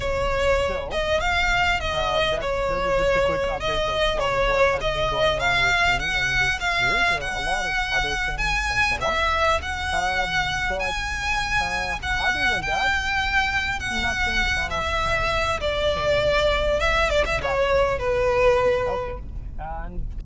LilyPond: \new Staff \with { instrumentName = "violin" } { \time 4/4 \tempo 4 = 100 cis''4. dis''8 f''4 dis''4 | cis''2 dis''4 cis''4 | dis''4 f''4 fis''4 f''4 | fis''2 gis''4 e''4 |
fis''2 gis''2 | fis''4 g''2 fis''4~ | fis''8 e''4. d''2 | e''8 d''16 e''16 cis''4 b'2 | }